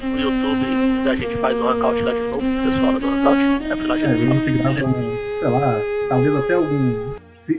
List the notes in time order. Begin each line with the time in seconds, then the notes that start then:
0.00 C4
1.21 A#3
2.39 C4
3.01 C#4
3.60 D#4
4.83 G#4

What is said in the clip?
o YouTube, a gente faz o hangout lá de novo, o pessoal lá do hangout. A É, gente aí a gente grava um, sei lá, talvez até algum, se,